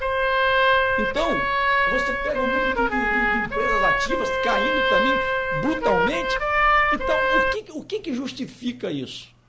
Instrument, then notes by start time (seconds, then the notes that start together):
oboe
0.00 C5
1.14 C#5
2.34 C5
2.75 A#4
2.89 G#4
3.51 C#5
4.09 C5
5.81 A#4
6.11 C5
6.39 D5
6.99 C5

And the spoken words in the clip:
Então, você pega o número de, de, de empresas ativas caindo também brutalmente. Então, o que, o que, que justifica isso?